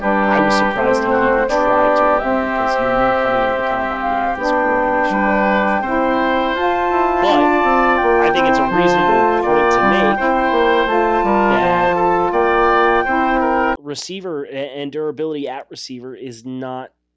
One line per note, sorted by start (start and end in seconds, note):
0.00 0.73 G3
0.00 0.73 D4
0.00 1.08 G4
0.00 0.74 B4
0.74 1.47 A3
0.74 1.47 C4
0.74 1.49 C5
1.10 1.46 F#4
1.47 2.20 B3
1.47 2.19 D4
1.47 5.10 G4
1.47 2.19 D5
2.19 4.37 C4
2.19 4.00 E5
4.00 4.36 F5
4.37 5.09 B3
4.37 5.83 D4
4.37 6.56 G5
5.09 5.81 G3
5.09 5.81 B4
5.81 6.53 C4
5.81 6.56 E4
5.81 7.26 C5
6.53 6.89 F4
6.53 8.33 F4
6.53 7.97 A5
6.90 7.26 E4
7.28 7.63 D4
7.28 8.34 D5
7.63 7.99 C4
7.97 8.34 A#3
7.97 8.69 G5
8.33 8.69 C4
8.33 8.69 E4
8.33 9.42 C5
8.69 9.06 F3
8.69 10.15 F4
8.69 9.43 A5
9.06 9.42 A3
9.42 9.80 A#3
9.42 10.14 D5
9.42 10.87 G5
9.81 10.17 G3
10.16 10.51 C4
10.16 10.87 E4
10.16 11.25 C5
10.51 10.85 A#3
10.85 11.21 A3
10.85 13.04 F4
10.85 12.32 A5
11.23 11.59 G3
11.23 11.60 A#4
11.60 12.31 F3
11.60 11.95 C5
11.95 12.31 A4
12.31 13.04 A#3
12.31 13.04 D5
12.31 13.76 G5
13.04 13.76 C4
13.04 13.76 E4
13.04 13.40 C5
13.40 13.76 A#4